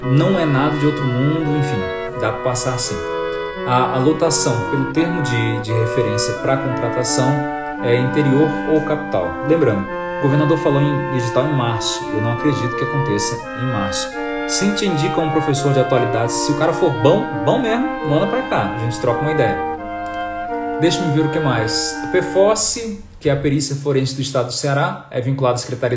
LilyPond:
<<
  \new Staff \with { instrumentName = "flute" } { \time 4/4 \tempo 4 = 85 dis''4. e''8 fis''8 e''8 dis''4 | cis''2. b'4 | d''4 e''4 fis''4 g''4~ | g''2 a''2~ |
a''2 ais''4 gis''4~ | gis''4 g''4 f''4 ais''8 gis''8 | g''2 gis''4 g''4 | f''2 g''2 | }
  \new Staff \with { instrumentName = "oboe" } { \time 4/4 b'2 cis''4 b'4~ | b'2 ais'4 fis'4 | b'4. a'4. b'4~ | b'4 c''2.~ |
c''4 d''2 dis''4 | f''4 dis''8 cis''8 c''4 ais'4~ | ais'4 c''2 g'4 | c''4 ais'2. | }
  \new Staff \with { instrumentName = "clarinet" } { \time 4/4 fis'1 | gis'4 fis'4. e'8 d'4 | fis'4 e'4 d'2~ | d'4 e'4 f'2~ |
f'2. c''4 | ais'2 gis'8 g'8 f'4 | dis'1~ | dis'4 d'4 dis'4 d'4 | }
  \new Staff \with { instrumentName = "bassoon" } { \time 4/4 b,4 b4 ais4 b4 | e4 fis4 fis,4 b,4 | b4 cis'4 d'4 g4~ | g4 c'4 f2 |
f'8 e'8 d'8 c'8 ais4 c'4 | d'4 dis'4 f'8 dis'8 d'4 | dis'8 d'8 c'8 ais8 gis4 ais4 | gis4 ais4 dis2 | }
>>